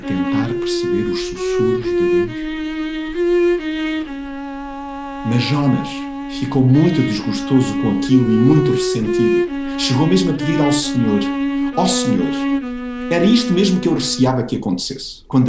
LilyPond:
\new Staff \with { instrumentName = "viola" } { \time 4/4 \tempo 4 = 133 cis'4 f'2 fis'4 | f'4 dis'2 f'4 | dis'4 cis'2.~ | cis'2. dis'4 |
cis'2 fis'2 | f'4 cis'2 d'4 | cis'2 b4 cis'4 | b1 | }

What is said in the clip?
tentar perceber os sussurros de Deus? Mas Jonas ficou muito desgostoso com aquilo e muito ressentido. Chegou mesmo a pedir ao Senhor: Ó oh Senhor, era isto mesmo que eu receava que acontecesse, quando